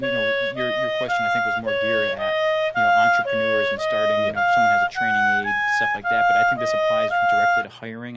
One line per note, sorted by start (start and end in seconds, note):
0.01 0.55 C#5
0.55 1.07 D#5
1.07 1.62 F5
1.65 2.17 C#5
2.17 2.72 D#5
2.74 3.25 F5
3.25 3.77 C#5
3.77 4.32 D#5
4.35 4.89 F5
4.95 5.43 F#5
5.43 5.98 G#5
6.03 6.56 F5
6.56 7.09 D#5
7.09 7.64 F5